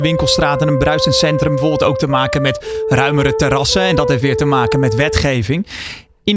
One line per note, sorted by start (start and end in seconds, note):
0.00 2.09 C5
2.09 2.61 D5
2.62 3.67 A4
3.69 4.21 B4
4.21 5.26 A4